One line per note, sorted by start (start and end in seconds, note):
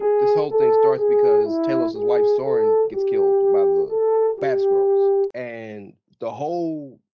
0.00 0.48 G#4
0.50 0.97 A4
0.97 1.45 G#4
1.45 1.93 E4
1.94 2.42 G#4
2.43 2.91 A4
2.92 3.88 G4
3.88 4.37 A4
4.38 5.30 G4